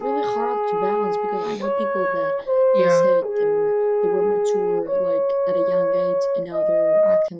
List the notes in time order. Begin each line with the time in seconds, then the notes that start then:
0.00 G#4
1.60 C#5
2.45 C5
3.22 G#4
4.85 C#5
6.51 D#5